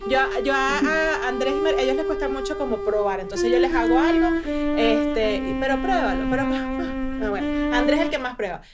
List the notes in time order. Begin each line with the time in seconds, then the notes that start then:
0.00 G4
3.34 F4
3.69 E4
4.44 D4
5.20 C4
7.39 D4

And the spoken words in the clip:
Yo, yo a, Andrés y María, ellos les cuesta mucho como probar, entonces yo les hago algo, este, pero pruébalo, pero Ah, bueno, Andrés es el que más prueba.